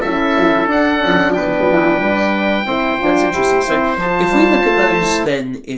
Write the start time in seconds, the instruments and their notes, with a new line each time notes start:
0.00 bassoon C#4, horn E4, trumpet A4, oboe E5
0.67 bassoon D4, horn D4, oboe F#5
0.99 bassoon C#4
1.33 bassoon B3, trumpet B4, oboe G5
2.00 bassoon G3
2.65 bassoon C4, horn E4, trumpet C5
2.99 bassoon D4, horn F4
3.33 bassoon E4, horn G4
3.64 bassoon C4, horn E4
3.97 bassoon F3, horn F4, oboe A5
4.30 bassoon G3
4.63 bassoon A3
5.01 horn E4